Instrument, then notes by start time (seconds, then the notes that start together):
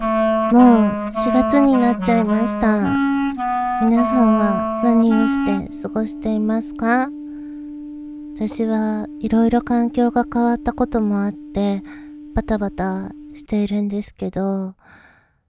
clarinet
0.00 A3
0.56 G#3
1.13 A3
1.70 G#3
1.98 F#3
2.25 G#3
2.81 C#4
3.35 B3
3.94 A3
5.07 C#4
5.60 D4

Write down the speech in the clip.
もう4月になっちゃいました。皆さんは何をして過ごしていますか？私はいろいろ環境が変わったこともあってバタバタしているんですけど、